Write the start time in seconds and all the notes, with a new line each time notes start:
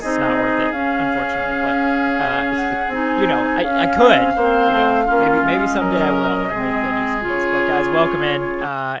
0.00 C4 D#4 G#4 D#5
0.71 C#4 F5
2.55 F#5
2.87 C4 D#4 G#5
3.62 C#4 F5
3.97 C4
4.35 A#3 C4 C5
4.70 A3
5.04 A#3 C#4 F4
5.43 G#3
5.78 F#3 A#4 D#5
6.48 G#3 C4 G#4
7.21 F4 C#5
7.27 C#3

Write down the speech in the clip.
is not worth it, unfortunately. But uh, you know, I I could. You know, maybe maybe someday I will when I'm ready to get new skis. But guys, welcome in. Uh,